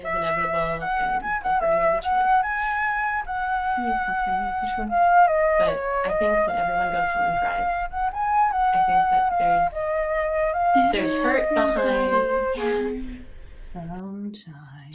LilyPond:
\new Staff \with { instrumentName = "flute" } { \time 4/4 \tempo 4 = 148 e''2 fis''4 gis''8 fis''8 | e''4 fis''4 gis''2 | fis''1 | f''4 dis''4 cis''4 dis''4 |
f''2.~ f''8 fis''8 | gis''4 fis''2 f''4 | dis''2 f''4 cis''4 | dis''4 c''2 gis'4 | }